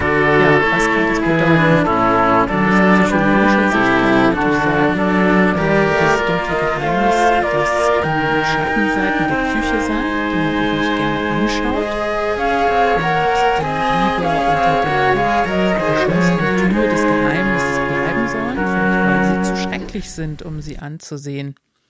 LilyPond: <<
  \new Staff \with { instrumentName = "flute" } { \time 4/4 \tempo 4 = 97 d''4 cis''4 b'4 a'4 | d''4 b'4 a'2 | d''2~ d''8 dis''8 f''4 | d''4 g''2. |
gis''2. dis''4 | f''4 fis''4 gis''4 f''4 | fis''8 f''8 dis''4 cis''8 ais'8 c''4 | cis''2 ais'2 | }
  \new Staff \with { instrumentName = "oboe" } { \time 4/4 a'2 gis'4 e'4 | a'4 g'2 fis'4 | a'4 ais'2 c''4 | ais'2. c''4~ |
c''1 | cis''2 dis''4 cis''4~ | cis''4. c''8 cis''4 gis'4~ | gis'2 fis'2 | }
  \new Staff \with { instrumentName = "cello" } { \time 4/4 fis'4 e'4. d'8 cis'4 | d'2 e'4 d'4~ | d'4 g'4 f'2~ | f'4 dis'2.~ |
dis'2. gis'4~ | gis'4 ais'4 gis'2 | fis'8 gis'8 ais'8 gis'16 fis'16 gis'8 fis'16 f'16 dis'4 | f'2 cis'2 | }
  \new Staff \with { instrumentName = "cello" } { \time 4/4 d4 a4 e4 a,4 | fis4 g4 c4 d4 | fis4 g8 a8 ais4 a4 | ais4 dis4 dis'8 d'8 c'8 ais8 |
gis1 | cis'8 c'8 ais4 c'4 cis'8 c'8 | ais8 gis8 fis8 dis8 f8 fis8 gis4 | cis2 fis2 | }
>>